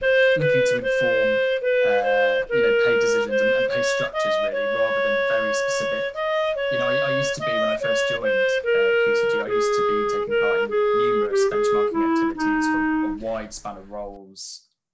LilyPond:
\new Staff \with { instrumentName = "clarinet" } { \time 4/4 \tempo 4 = 146 c''4 b'4 c''2 | b'4 c''4 ais'2 | c''4 cis''4 dis''4 cis''4~ | cis''2. dis''4 |
cis''2 dis''4 cis''4 | c''4 ais'2 gis'4~ | gis'4 ais'4 gis'4. g'8 | gis'4 e'4 dis'2 | }